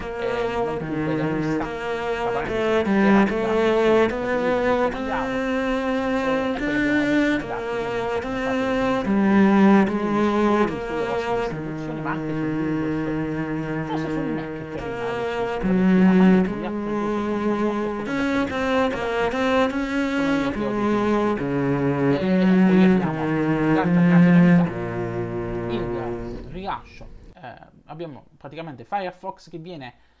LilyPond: \new Staff \with { instrumentName = "cello" } { \time 4/4 \tempo 4 = 73 ais4 dis4 ais4 a8 g8 | a4 b4 c'2 | d'4 ais4 c'4 g4 | gis4 ais4 dis2~ |
dis2 ais4 fis4 | gis2 cis'8 c'8 ais8 c'8 | cis'4 gis4 cis4 fis4 | dis4 f4 ais,2 | }